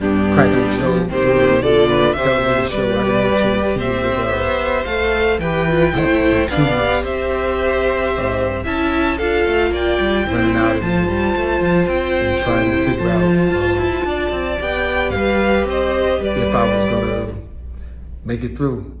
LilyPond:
<<
  \new Staff \with { instrumentName = "violin" } { \time 4/4 \tempo 4 = 111 g'2 c''4 d''4 | e''4 d''2 e''4~ | e''4 f''4 g''2 | f''4 e''2. |
a''4 f''4 g''2 | a''2 g''2 | a''2. g''4 | f''4 dis''4 d''2 | }
  \new Staff \with { instrumentName = "violin" } { \time 4/4 d'2 g'4 a'8 b'8 | c''4 b'2 c''4~ | c''2 b'4 c''4 | d''4 c''2. |
e''4 a'4 d''4 c''4~ | c''1~ | c''2 d''2 | b'4 c''4 b'2 | }
  \new Staff \with { instrumentName = "viola" } { \time 4/4 b2 c'4 f'4 | g'1~ | g'4 a'4 g'8 f'8 e'4 | d'8 g'2.~ g'8 |
e'4 f'2 e'4 | f'2. e'4 | f'2. g'4~ | g'1 | }
  \new Staff \with { instrumentName = "cello" } { \time 4/4 g,4 g8 f8 dis4 d4 | c4 g2 c'4 | b4 a4 e4 a4 | b4 c'2. |
cis'4 d'8 a8 ais8 g8 c'4 | f8 g8 a8 f8 c'4 c4 | f4 f'8 e'8 d'8 c'8 b4 | g4 c'4 g2 | }
>>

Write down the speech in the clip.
cracking a joke, doing a movie, television show. I didn't want you to see me with uh I don't with tubes um, running out of me and and trying to figure out uh, if if I was gonna make it through.